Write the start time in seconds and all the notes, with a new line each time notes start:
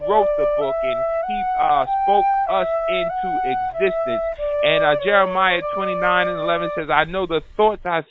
0.00 D5
0.60 E5
1.22 F#5
1.85 G5
2.46 E5
3.09 F#5
3.72 E5
4.37 D5
4.98 C#5
5.61 D5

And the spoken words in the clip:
wrote the book and he uh, spoke us into existence. And uh, Jeremiah 29 and 11 says, I know the thoughts I